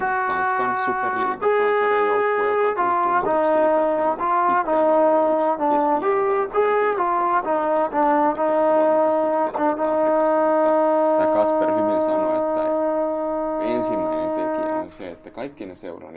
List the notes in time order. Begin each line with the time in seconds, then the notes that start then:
0.00 F#4
1.41 G#4
2.76 F4
3.25 D#4
4.19 F4
4.65 D#4
5.58 D4
6.01 G4
6.53 G#4
6.97 F4
7.44 D#4
7.91 D4
8.36 D#4
9.57 D4
9.77 D#4